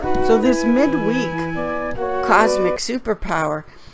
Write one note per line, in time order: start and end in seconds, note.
0.00 0.41 D#4
0.00 0.41 F#4
0.00 1.53 B4
0.00 0.41 F#5
0.41 1.94 E4
0.41 0.84 E4
0.41 1.95 G#5
0.85 1.55 E3
1.53 1.95 B3
1.53 1.94 D5
1.95 2.36 A#3
1.95 2.76 F#4
1.95 2.39 C#5
1.95 2.36 F#5
2.36 2.76 B3
2.36 2.76 B4
2.36 2.76 D5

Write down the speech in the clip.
So this midweek cosmic superpower,